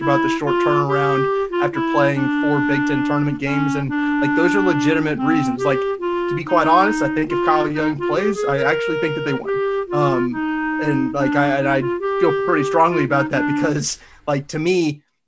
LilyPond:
\new Staff \with { instrumentName = "clarinet" } { \time 4/4 \tempo 4 = 140 e'4 f'4 g'4. f'8 | e'4 d'2. | cis'4 d'2. | c'4 g'4 f'4 dis'4~ |
dis'4 f'4 dis'8 f'8 g'8 gis'8 | ais'2 g'4 f'4 | dis'2 d'4 dis'8 f'8 | g'2 f'8 dis'8 d'4 | }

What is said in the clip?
about the short turnaround after playing four Big Ten tournament games, and like those are legitimate reasons. Like to be quite honest, I think if Kyle Young plays, I actually think that they win. Um, and like I and I feel pretty strongly about that because like to me,